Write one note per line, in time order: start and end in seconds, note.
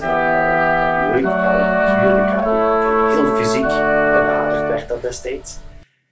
0.00 1.22 E3
0.00 1.21 B3
0.00 1.20 G4
0.00 1.20 E5
1.21 1.82 F#3
1.21 4.80 A3
1.21 2.43 F#4
1.21 2.39 D5
1.84 2.44 G3
2.39 3.61 A3
2.39 3.61 E4
2.39 3.59 C#5
3.61 4.81 D3
3.61 4.81 F#4
3.61 4.83 D5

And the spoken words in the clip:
eigenlijk wel, wel leuk. Ik haal hier energie. Ik haal ook heel fysiek benaderd werd dat destijds.